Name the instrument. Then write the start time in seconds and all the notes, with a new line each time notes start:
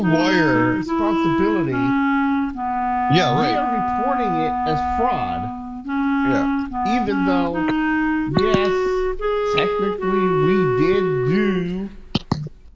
clarinet
0.00 D#4
0.85 E4
1.68 C#4
2.53 B3
5.84 C#4
6.69 B3
7.06 C#4
7.51 D#4
8.30 F#4
9.19 G#4
9.98 F#4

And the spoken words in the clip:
wire- responsibility, Yeah, right. we are reporting it as fraud, Yeah. even though, yes, technically we did do